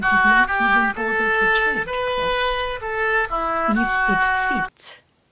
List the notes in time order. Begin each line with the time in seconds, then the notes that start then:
0.01 F#4
0.47 G4
0.95 A4
1.86 B4
2.81 A4
3.30 E4
3.75 F#4